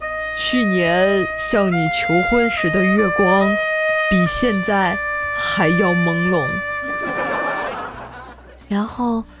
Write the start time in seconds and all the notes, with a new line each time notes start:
0.00 D#5
1.71 F5
2.56 D#5
2.97 D5
3.40 D#5
4.25 D5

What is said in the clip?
去年向你求婚时的月光，比现在还要朦胧。”然后